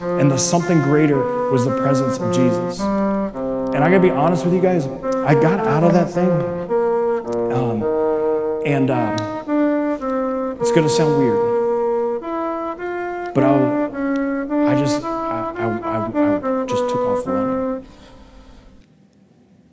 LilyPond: \new Staff \with { instrumentName = "bassoon" } { \time 4/4 \tempo 4 = 108 f4 f'4 b4 c'4 | f4 g4 c2~ | c4 c'8 ais8 a8 g8 f4 | ais4 ais,4 dis2 |
dis'4 d'4 c'4 ais4~ | ais2 e'4 f'4 | d'4 cis'4 d'4 e'4 | f'8 e'8 d'8 c'8 b4 c'4 | }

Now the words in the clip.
And the something greater was the presence of Jesus. And I gotta be honest with you guys, I got out of that thing, um, and um, it's gonna sound weird, but I, I just, I, I, I, I just took off running.